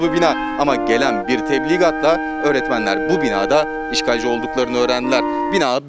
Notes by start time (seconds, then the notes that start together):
0.00 C4 D#4 C5 G#5
0.63 D4 F4 A#4 F5
1.23 D#4 G5
2.50 D#3
4.36 D#4
4.69 G#5
5.00 D4 F4 A#5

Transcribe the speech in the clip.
bu bina. Ama gelen bir tebligatla öğretmenler bu binada işgalci olduklarını öğrendiler. Bina